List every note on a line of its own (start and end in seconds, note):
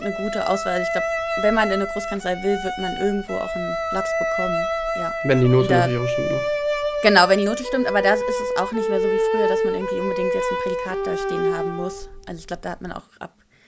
0.00 2.18 E5
2.19 3.28 F#5
3.28 5.44 E5
5.44 7.62 D5
7.63 8.72 B4
8.72 9.80 A4
9.80 10.89 B4
10.90 11.99 G4